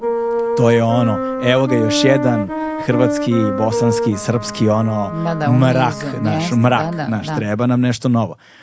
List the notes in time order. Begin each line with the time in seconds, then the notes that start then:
0.00 A#3
0.87 C4
1.65 D4
2.47 D#4
2.89 D4
3.29 C4
3.69 A#3
4.09 G#3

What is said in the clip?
to je ono, evo ga još jedan hrvatski, bosanski, srpski, ono, Da, da, mrak, nizu, naš, jeste, mrak, da, da, naš, da. treba nam nešto novo.